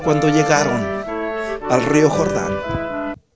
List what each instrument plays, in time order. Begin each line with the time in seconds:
0.00 bassoon D3, clarinet A4, oboe D5, flute F5
0.53 bassoon G3, clarinet A#4, flute E5
0.77 clarinet G4
1.05 bassoon A3, clarinet E4, oboe C#5
1.32 clarinet A4
1.46 clarinet G4
1.59 bassoon D3, clarinet F#4, oboe A4, flute D5
2.09 bassoon G3, clarinet G4, oboe B4
2.59 bassoon G#3, clarinet E4, flute E5
2.89 clarinet D4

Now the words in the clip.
cuando llegaron al río Jordán,